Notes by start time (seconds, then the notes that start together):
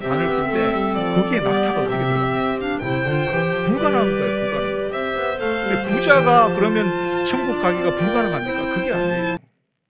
0.00 C4 G4 E5
0.26 B3
0.45 A4
0.51 A3
0.72 G3
0.94 F3 D5
1.39 G3 B3 G4
1.87 C3 C4 E5
2.33 C4
2.59 D4 F5
2.78 C3 E4 C5 G5
3.04 D3 F4
3.30 E3 G4
3.50 F3
3.73 G3 B4 D5
4.91 C4 C5 E5
5.16 B3
5.36 A3 A4 F5
5.62 G3
5.87 F3 G4 G5
6.13 E3
6.33 F3 A5
6.58 F4
7.03 F4
7.26 E4
7.48 D4 D5
7.72 C4
7.97 A#3 G5
8.43 C4 E4 C5
8.88 F3 F4 A5
9.14 E4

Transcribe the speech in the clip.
바늘귀인데 거기에 낙타가 어떻게 들어갑니까? 뭐 불가능한 거예요. 불가능한 거. 근데 부자가 그러면 천국 가기가 불가능합니까? 그게 아니에요.